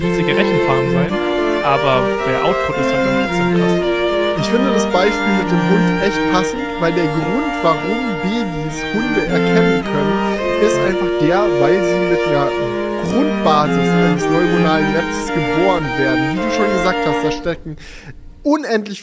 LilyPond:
<<
  \new Staff \with { instrumentName = "violin" } { \time 4/4 \tempo 4 = 110 c''2 d''2 | e''4 f''4. dis''8 d''4 | dis''4 f''4 g''2 | f''1 |
g''4 f''4 dis''2 | d''1 | dis''4 f''4 g''2 | f''4 g''4 f''2 | }
  \new Staff \with { instrumentName = "violin" } { \time 4/4 a'2 f'4 ais'4~ | ais'8 c''4. ais'8 a'8 ais'4~ | ais'1~ | ais'1~ |
ais'4 a'4 ais'4 c''4 | ais'1~ | ais'4 gis'4 g'8 gis'8 ais'4~ | ais'2 c''4 ais'4 | }
  \new Staff \with { instrumentName = "viola" } { \time 4/4 f'2 d'4 g'4~ | g'4 c'4 f'2 | ais4 d'2 dis'4 | d'1 |
dis'8 d'8 c'4 g'4 f'4~ | f'1 | ais4 c'8 d'8 dis'2 | d'4 dis'2 d'4 | }
  \new Staff \with { instrumentName = "cello" } { \time 4/4 f8 g8 a8 f8 ais8 a8 ais8 g8 | c'8 ais8 a8 g8 f4 ais8 gis8 | g4 gis8 g8 f4 dis4 | ais1 |
dis4 f4 g4 a4 | ais2. gis4 | g4 f4 dis8 f8 g8 gis8 | ais4 dis'4 a4 ais4 | }
>>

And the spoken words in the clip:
riesige Rechenfarm sein, aber der Output ist halt dann trotzdem krass. Ich finde das Beispiel mit dem Hund echt passend, weil der Grund, warum Babys Hunde erkennen können, ist einfach der, weil sie mit einer Grundbasis eines neuronalen Netzes geboren werden. Wie du schon gesagt hast, da stecken unendlich